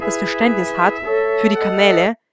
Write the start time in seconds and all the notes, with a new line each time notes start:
0.00 E4 G#4 B4 E5
1.03 A3 A4 C#5
1.54 D#5 F#5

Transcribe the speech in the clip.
das Verständnis hat für die Kanäle,